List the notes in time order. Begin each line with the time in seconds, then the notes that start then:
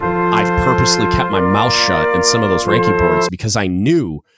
0.00 F3 F4 A4 C5
1.30 A#3 A#4 D5
2.65 F3 A4 C5
2.95 E4